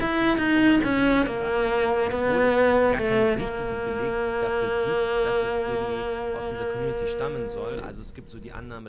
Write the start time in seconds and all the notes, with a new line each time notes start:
0.00 E4
0.37 D#4
0.83 C#4
1.26 A#3
2.11 B3
2.97 A3
3.38 A#3